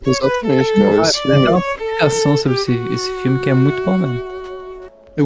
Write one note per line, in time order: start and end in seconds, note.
0.04 0.21 C#5
0.21 0.43 B4
0.43 1.09 A4
1.13 1.55 D5
1.55 1.77 C#5
1.78 2.45 A4
2.46 2.67 G4
2.67 4.88 F#4